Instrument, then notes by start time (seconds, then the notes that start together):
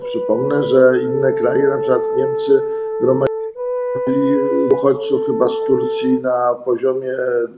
horn
0.00 B4
0.88 A4
3.55 B4
4.90 A4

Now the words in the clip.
Przypomnę, że inne kraje, na przykład Niemcy, gromadzili uchodźców chyba z Turcji na poziomie